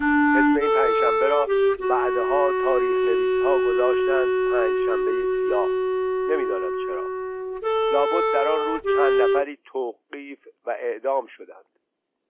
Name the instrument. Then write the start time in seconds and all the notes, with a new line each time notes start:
clarinet
0.00 D4
0.58 A4
1.46 G4
1.78 F#4
7.62 A4
8.83 G4